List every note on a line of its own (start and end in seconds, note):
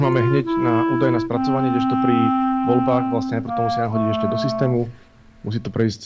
0.00 0.42 F4
0.42 1.29 E4
1.29 3.45 C4
3.45 3.88 A#3
3.89 4.76 A3